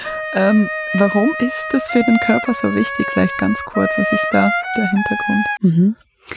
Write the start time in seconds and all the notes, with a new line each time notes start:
0.03 D#5
1.88 F5
2.45 C#5
3.74 D#5
4.31 F5
4.63 F#5
4.95 G#5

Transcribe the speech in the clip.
Ähm, warum ist das für den Körper so wichtig? Vielleicht ganz kurz, was ist da der Hintergrund? Mhm.